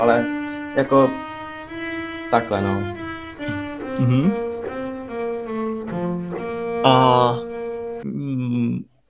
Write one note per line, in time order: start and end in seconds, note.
0.00 0.85 D4
0.86 1.67 D#4
1.67 2.52 E4
2.54 2.95 F4
2.95 3.37 E4
3.38 3.80 D4
3.81 4.22 C4
4.22 4.64 A#3
4.67 5.08 C4
5.08 5.47 A#3
5.47 5.89 A3
5.90 6.32 F3
6.38 8.03 A#3